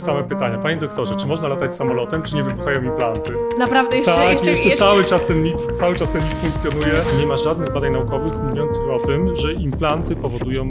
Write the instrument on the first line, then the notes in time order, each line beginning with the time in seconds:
bassoon
0.00 F3
0.29 G3
0.74 G#3
1.03 G3
1.26 G#3
1.50 F3
1.79 A#3
2.02 G#3
2.31 G3
2.56 F3
2.82 D#3
3.31 A#3
6.00 D#4
6.79 D4
7.02 A#3
7.57 C4
7.80 A#3
8.07 A3
8.55 A#3